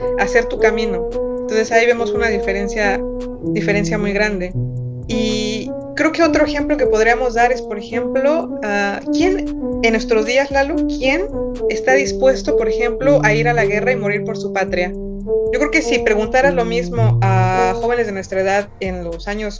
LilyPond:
\new Staff \with { instrumentName = "tuba" } { \time 4/4 \tempo 4 = 106 b4 ais4 b4 ais8 gis8 | ais4 b4 e4 fis4 | b,4 b4 cis'4 d'4 | a4 ais4 b4 cis'4 |
d'4 b4 cis'4 d'8 cis'8 | b8 a8 g4 a4 d4 | g2. a4 | ais4 f4 ais,4 ais4 | }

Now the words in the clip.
hacer tu camino. Entonces ahí vemos una diferencia, diferencia muy grande. Y creo que otro ejemplo que podríamos dar es, por ejemplo, uh, ¿quién en nuestros días, Lalo, quién está dispuesto, por ejemplo, a ir a la guerra y morir por su patria? Yo creo que si preguntaras lo mismo a jóvenes de nuestra edad en los años